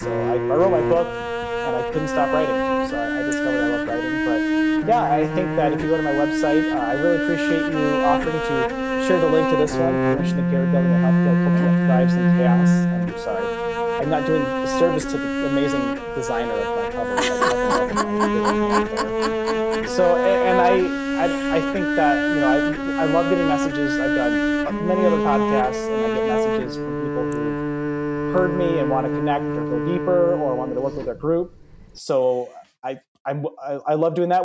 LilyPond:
\new Staff \with { instrumentName = "cello" } { \time 4/4 \tempo 4 = 62 ais,4 ais4 c'4 d'4 | dis'4 dis4 dis'4 d'4 | c'8 ais8 c'4 c8 f4.~ | f4. ais4 c'4 cis'8~ |
cis'8 ais4 b4 gis4 a8~ | a8 b4 cis'4 d'4 cis'8~ | cis'8 d'4 gis4 a4 d8~ | d1 | }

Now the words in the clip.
So I, I wrote my book and I couldn't stop writing. So I, I discovered I love writing. But yeah, I think that if you go to my website, uh, I really appreciate you offering to share the link to this one, Permission to Care, Building a Healthcare Culture Yep. that Thrives in Chaos. I'm sorry. I'm not doing service to the amazing designer of my cover by covering up with my big old hand there. So, and I, I, I think that you know, I, I love getting messages. I've done uh, many other podcasts, and I get messages from people who've heard me and want to connect or go deeper or want me to work with their group. So, I, I'm, I, I love doing that.